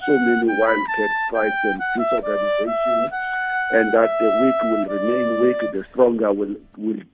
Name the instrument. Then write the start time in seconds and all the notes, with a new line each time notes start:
clarinet
0.00 F#5
0.47 G5
0.66 B5
0.87 A5
1.33 G5
1.78 F#5
1.98 E5
2.21 D5
2.65 E5
3.10 F#5
3.98 E5
4.86 D5